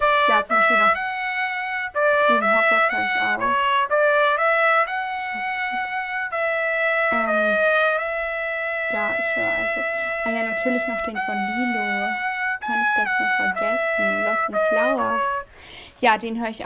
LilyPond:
\new Staff \with { instrumentName = "trumpet" } { \time 4/4 \tempo 4 = 124 d''4 e''4 fis''2 | d''4 e''4 fis''4 cis''4 | d''4 e''4 fis''2~ | fis''4 e''2 dis''4~ |
dis''8 e''2.~ e''8~ | e''2. fis''4~ | fis''2 gis''4 fis''4 | e''2 dis''4 cis''4 | }